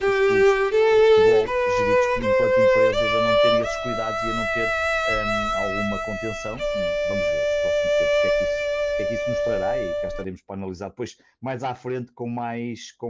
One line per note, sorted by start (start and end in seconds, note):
0.00 0.72 G4
0.72 1.45 A4
1.46 2.20 B4
2.22 2.92 C5
2.92 3.63 D5
3.63 6.56 E5
6.59 10.24 D5